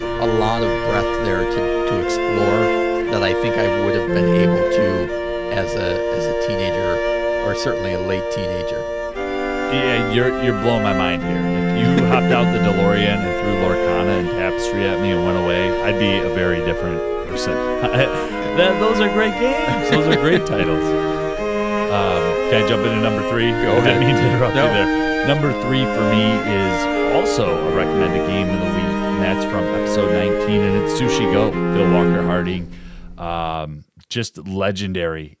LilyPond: <<
  \new Staff \with { instrumentName = "violin" } { \time 4/4 \tempo 4 = 59 d''4. dis''8 f''4 d''4 | c''4 d''2.~ | d''4 f''4 e''4 f''4~ | f''2 d''2~ |
d''4 dis''4 f''2 | dis''2. f''4 | g''4 f''2 dis''4~ | dis''4 c''4 ais'4 gis'4 | }
  \new Staff \with { instrumentName = "violin" } { \time 4/4 ais'2 c''4 ais'4 | a'8 c''8 ais'2.~ | ais'4 g'2 a'4~ | a'4 c''4 ais'2~ |
ais'8 gis'8 fis'4 b'4 ais'8 gis'8 | g'4 c''2 ais'4~ | ais'4 c''4 ais'8 gis'8 g'4 | ais'4. gis'4 g'8 f'4 | }
  \new Staff \with { instrumentName = "viola" } { \time 4/4 f'1~ | f'1~ | f'4 d'4 c'2~ | c'4 f'2.~ |
f'4 dis'2 d'4 | dis'4 gis'2 f'4 | dis'4. d'16 c'16 d'4 ais4 | dis'2~ dis'8 cis'8 c'4 | }
  \new Staff \with { instrumentName = "cello" } { \time 4/4 ais,4 ais4 a4 ais4 | f8 a8 ais2.~ | ais4 b4 c'4 f4~ | f4 a4 ais2~ |
ais4 b8 ais8 gis4 ais4 | dis4 gis8 ais8 c'4 d'4 | dis'4 gis4 ais4 dis4 | g4 gis4 dis4 f4 | }
>>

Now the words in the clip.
a lot of breadth there to to explore that I think I would have been able to as a as a teenager or certainly a late teenager. Yeah, you're you're blowing my mind here. If you hopped out the DeLorean and threw Lorcana and Tapestry at me and went away, I'd be a very different person. that, those are great games. Those are great titles. Um, can I jump into number three? Go I ahead. didn't mean to interrupt no. you there. Number three for me is also a recommended game of the week, and that's from episode 19, and it's Sushi Go. Phil Walker Harding, um, just legendary.